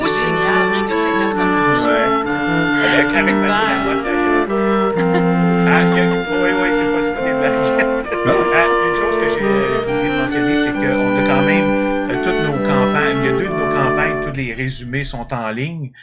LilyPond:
<<
  \new Staff \with { instrumentName = "oboe" } { \time 4/4 \tempo 4 = 134 d''2 cis''4 d''4 | e''4 f''2 e''4~ | e''4 d''4 e''4 f''4~ | f''1~ |
f''2 d''2~ | d''4 dis''4 g''4 fis''4 | g''2. fis''4 | e''2 d''2 | }
  \new Staff \with { instrumentName = "horn" } { \time 4/4 a'1~ | a'2. ais'4 | a'8 g'8 f'4 ais'2 | a'2 ais'2 |
c''2 ais'2~ | ais'2. a'4 | b'2. fis'4 | b'4 a'8 g'8 fis'2 | }
  \new Staff \with { instrumentName = "clarinet" } { \time 4/4 fis'2 e'4 d'4~ | d'8 cis'8 d'2. | cis'4 d'4 g'4 c'4~ | c'2 d'2 |
c'2 f'2~ | f'4 g'4 d'2~ | d'1~ | d'4 cis'4 a2 | }
  \new Staff \with { instrumentName = "cello" } { \time 4/4 d8 e8 fis8 g8 a8 g8 fis8 d8 | a4 d8 e8 d4 g4 | a8 ais4 a8 g4 f4~ | f2 ais2 |
a2 ais2 | a4 g8 a8 ais8 c'8 d'4 | g2. a4 | g4 a4 d2 | }
>>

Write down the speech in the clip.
Aussi génial. coloré que ses personnages. Ouais. Avec, avec Mado Lamotte d'ailleurs. ah, y a... oui, oui, c'est pas, pas des blagues. ah, une chose que j'ai euh, oublié de mentionner, c'est qu'on a quand même euh, toutes nos campagnes. Il y a deux de nos campagnes, tous les résumés sont en ligne.